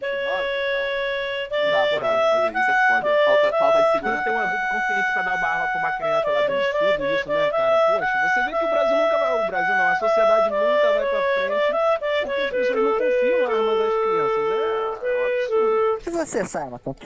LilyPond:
\new Staff \with { instrumentName = "clarinet" } { \time 4/4 \tempo 4 = 120 cis''2. d''4 | e''4 fis''4 d''4 e''4 | fis''1 | e''8 d''8 cis''8 d''8 cis''8 d''8 e''4 |
fis''4 e''2 fis''4 | e''4 d''4 cis''4 d''8 e''8 | d''8 cis''8 b'8 a'8 b'4 a'4~ | a'2 b'4 a'4 | }